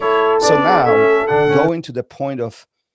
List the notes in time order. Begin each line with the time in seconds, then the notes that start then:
0.00 A3 E4 A4 C#5
0.41 B3 D4 D5
0.64 G#4
0.83 A3 C#4 A4 E5
1.27 D3 D4 F#5
1.48 C#4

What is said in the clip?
So now, going to the point of